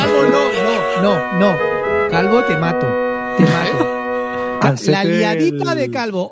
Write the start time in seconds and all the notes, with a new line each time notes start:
0.00 G#3 G#4 B4 E5
0.52 A#3 F#4 C#5
1.05 B3 B4 D#5
1.56 A#3 G#4
1.82 G#3 E5
2.09 A#3 F#4 C#5 F#5
2.61 B3 B4 D#5